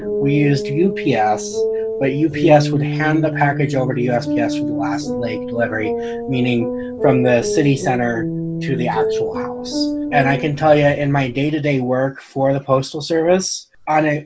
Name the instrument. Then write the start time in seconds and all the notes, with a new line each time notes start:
tuba
0.00 G#3
1.52 A3
2.32 D3
4.23 D4
5.05 B3
5.82 A#3
6.59 B3
6.98 A3
7.39 G#3
7.80 F#3
8.14 E3
8.94 A3
9.33 B3
9.71 D4
10.11 B3